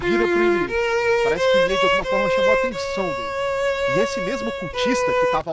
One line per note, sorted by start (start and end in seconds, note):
0.01 0.68 F4
0.68 1.35 A#4
1.35 1.68 C5
1.68 2.02 C#5
2.03 2.71 C5
2.72 4.73 C#5
4.73 5.40 B4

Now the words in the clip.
vira pro Ilie. Parece que o Ilie de alguma forma chamou a atenção dele. E esse mesmo cultista que estava